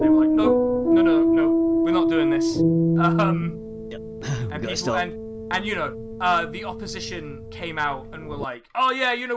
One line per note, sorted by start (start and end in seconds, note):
0.00 0.42 D#4
0.43 0.85 B3
0.85 2.54 E4
2.55 3.38 E3
3.38 8.44 A3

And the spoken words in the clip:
They were like, "Nope, no, no, no, we're not doing this." Um, and people stop. and and you know, uh, the opposition came out and were like, "Oh yeah, you know,